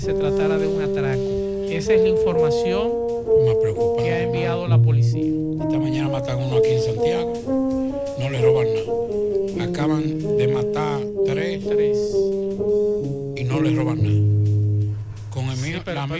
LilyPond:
\new Staff \with { instrumentName = "tuba" } { \time 4/4 \tempo 4 = 129 g1 | a4 ais2 a4 | ais2 ais,4 dis4 | dis'4 cis'4 a4 ais4 |
c'4 cis'4 a4 ais8 gis8 | g8 f8 dis4 gis2 | g4 gis4 g4 gis4 | cis4 dis4 gis,2 | }